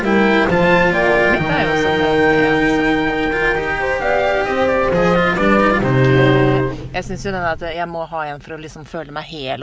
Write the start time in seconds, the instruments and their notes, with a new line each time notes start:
0.00 double bass G3, cello E4, horn A#4, oboe G5
0.47 double bass F3, cello F4, horn C5, oboe A5
0.92 double bass A#3, horn D5, oboe G5
1.37 double bass D#3, cello D#4, horn A#4
3.32 cello F4
3.54 double bass D#4, cello G4
3.78 horn C5
3.99 double bass B3, horn D5, oboe F5
4.44 double bass C4, horn C5, oboe D#5
4.67 oboe D5
4.91 double bass F3, cello G#4, oboe D#5
5.14 cello F4
5.34 double bass G3, cello D4, horn B4, oboe D5
5.59 cello D#4
5.70 cello F4
5.80 double bass C3, cello D#4, horn G4, oboe C5